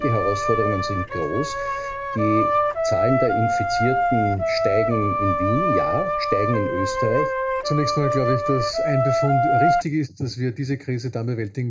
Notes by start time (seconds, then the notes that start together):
0.00 D5
1.09 C#5
2.18 D5
2.74 E5
3.27 F5
4.38 E5
4.90 D5
6.53 C5
7.63 D5
8.72 E5
9.27 F5